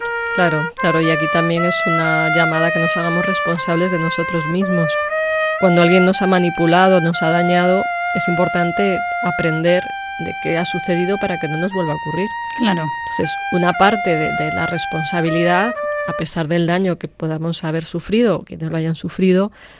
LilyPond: \new Staff \with { instrumentName = "trumpet" } { \time 4/4 \tempo 4 = 118 ais'4. c''8 d''4 e''4 | f''4 dis''4 d''4 c''4~ | c''4 d''4 dis''4 f''4 | g''2 f''2~ |
f''2. g''4~ | g''2. ais''4~ | ais''2 g''4 f''4~ | f''4 g''4 dis''4 d''4 | }